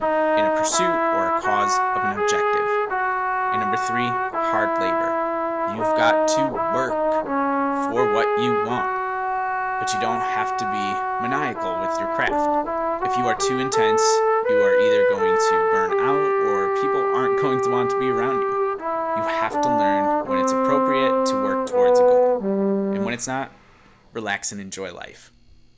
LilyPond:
\new Staff \with { instrumentName = "trombone" } { \time 4/4 \tempo 4 = 83 dis'4 e'4 fis'4 gis'4 | fis'2 e'2 | dis'4 e'8 dis'8 cis'4 gis'4 | fis'1 |
e'4 d'8 e'8 fis'8 g'8 a'4 | b'4 a'4 g'2~ | g'2 e'4 d'4 | c'2 b4 g4 | }